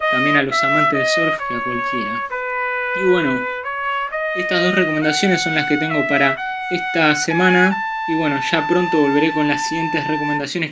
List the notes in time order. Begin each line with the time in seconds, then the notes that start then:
0.00 D#5
0.50 E5
0.93 D#5
1.39 C#5
2.30 B4
3.64 C#5
4.11 D#5
5.01 F#5
5.90 E5
6.36 F#5
7.28 G#5
7.70 A5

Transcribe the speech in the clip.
también a los amantes de surf y a cualquiera. Y bueno, estas dos recomendaciones son las que tengo para esta semana. Y bueno, ya pronto volveré con las siguientes recomendaciones